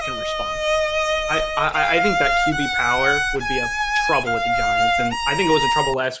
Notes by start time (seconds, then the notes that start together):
0.00 D#5
1.73 F5
2.51 F#5
3.40 G#5
4.26 F5
5.10 A#5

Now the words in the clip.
can respond? I, I think that QB power would be a trouble with the Giants, and I think it was a trouble last